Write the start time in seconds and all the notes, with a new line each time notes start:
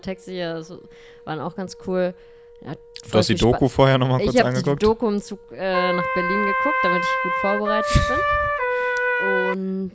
0.00 A#4
5.73 C5
7.65 D5
8.58 B4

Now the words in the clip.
textsicher. Das waren auch ganz cool. Ja, Du hast die Doku vorher nochmal kurz ich habe die angeguckt? Doku im Zug äh, nach Berlin geguckt, damit ich gut vorbereitet bin. Und